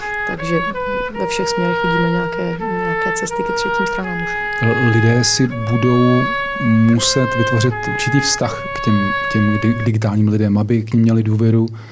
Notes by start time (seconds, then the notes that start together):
0.00 G#4
0.37 C#5
0.74 B4
1.13 A#4
2.59 A4
3.29 A#4
4.02 G#4
5.50 C#5
6.97 C5
7.70 G#4
8.42 C#5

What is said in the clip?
Takže ve všech směrech vidíme nějaké, nějaké cesty ke třetím stranám už. Lidé si budou muset vytvořit určitý vztah k těm, těm digitálním lidem, aby k ním měli důvěru